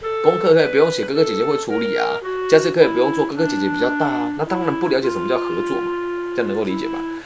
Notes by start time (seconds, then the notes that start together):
0.01 A4
0.55 B4
1.12 A4
1.67 A#4
2.21 F#4
2.77 E4
3.33 D4
4.45 E4
5.00 F4
6.65 E4